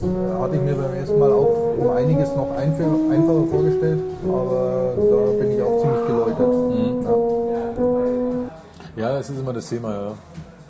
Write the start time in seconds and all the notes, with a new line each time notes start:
0.01 F#3
1.07 G#3
1.41 A#3
1.79 B3
2.11 C#4
2.82 D#4
3.14 E4
3.51 F#4
4.23 F#3
4.96 G#3
5.65 A#3
6.38 B3
7.06 A#3
7.77 B3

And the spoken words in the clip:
äh, hatte ich mir beim ersten Mal auch um einiges noch einf- einfacher vorgestellt, aber da bin ich auch ziemlich geläutert. Mhm. Ja. Ja, das ist immer das Thema, ja.